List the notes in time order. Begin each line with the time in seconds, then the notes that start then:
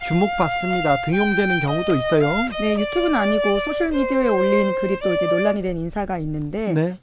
0.00 F5
1.11 G5
1.67 D#5
2.20 F5
2.51 D#5
2.77 D5
3.92 C5
5.00 D5